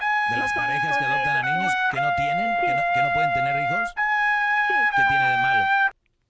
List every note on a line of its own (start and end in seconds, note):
0.00 1.43 G#5
1.43 1.92 F#5
1.94 3.91 F5
3.96 4.91 G#5
4.91 5.90 G5